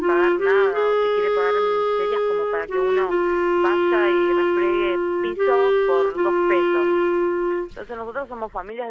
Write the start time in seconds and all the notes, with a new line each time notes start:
0.00 F4
0.38 G4
0.72 G#4
2.68 F#4
3.07 F4
5.36 G4
6.14 F4